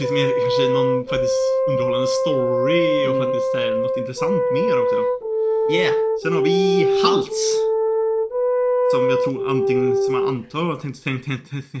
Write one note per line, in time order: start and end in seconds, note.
0.00 1.03 B4
1.06 4.16 C5
4.16 5.19 B4
5.21 6.22 A4
6.22 7.25 G4
7.27 8.30 A4
8.30 9.33 B4
9.35 10.39 G4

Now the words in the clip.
lite mer, kanske någon faktiskt underhållande story och Mm. faktiskt såhär, något intressant mer också. yeah. Sen har vi Hals. Som jag tror antingen, som jag antar, jag tänkte, tänkte, tänkte,